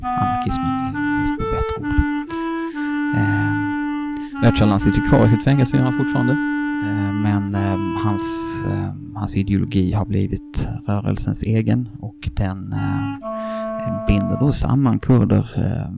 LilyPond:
\new Staff \with { instrumentName = "clarinet" } { \time 4/4 \tempo 4 = 132 b4 c'4 d'4 a'4 | d'4 e'4 d'2~ | d'4. cis'4 d'4. | cis'8 d'2.~ d'8~ |
d'8 e'2. d'8~ | d'1~ | d'1 | cis'4 a2. | }